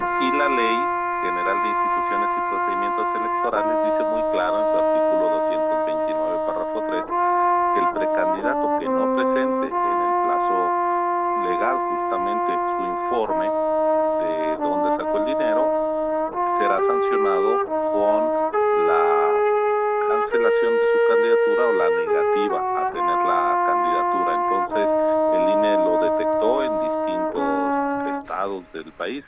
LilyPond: \new Staff \with { instrumentName = "trombone" } { \time 4/4 \tempo 4 = 68 f'1 | dis'1 | f'4 dis'8 d'8 c'4 f'4~ | f'2. dis'4~ |
dis'8 d'8 dis'4. f'8 g'4 | dis'4 gis'2 ais'4~ | ais'4 gis'8 fis'8 f'2 | dis'2. cis'4 | }